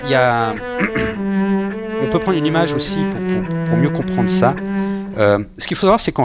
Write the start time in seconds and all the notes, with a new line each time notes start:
0.00 B3
0.28 A#3
0.58 B3
0.85 A3
1.14 G3
1.71 A3
2.28 D3
2.87 G3
3.15 F#3
3.44 E3
4.01 F#3
4.56 G3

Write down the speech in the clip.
il y a, on peut prendre une image aussi pour, pour, pour mieux comprendre ça. Euh, ce qu'il faut savoir, c'est qu'en